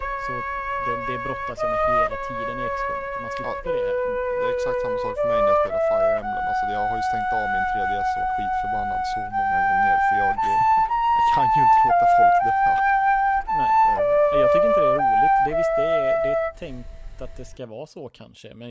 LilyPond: \new Staff \with { instrumentName = "flute" } { \time 4/4 \tempo 4 = 116 cis''2. dis''4 | cis''2. b'4~ | b'2 d''4 e''4 | fis''1~ |
fis''2 g''2 | a''4 ais''4 a''4 f''4 | g''2 a''4 d''4~ | d''4 g''4 e''2 | }